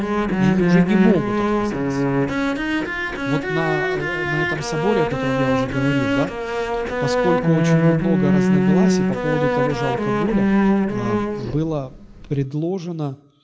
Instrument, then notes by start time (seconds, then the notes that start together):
cello
0.00 G#3
0.30 F#3
0.60 F3
0.86 F#3
1.14 G#3
1.72 C#3
2.28 C#4
2.56 D#4
2.85 F4
3.16 C#4
3.42 F#4
3.99 F4
4.58 A#3
5.11 C4
5.72 C#4
6.28 A#3
6.89 B3
7.42 E3
8.01 F#3
9.13 B3
9.70 A#3
9.97 G#3
10.31 G3
10.88 G#3